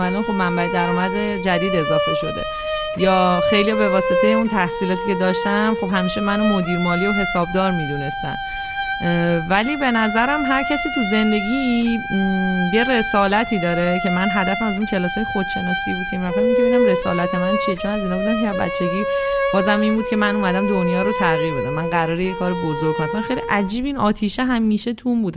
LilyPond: \new Staff \with { instrumentName = "violin" } { \time 4/4 \tempo 4 = 81 ais'2 d''4 dis''4 | d''4 c''4 ais'2 | dis''4 f''4 g''2~ | g''4 f''2. |
g''2 f''2 | g''2 b'4 cis''4 | dis''4 cis''2 b'4~ | b'2 ais'2 | }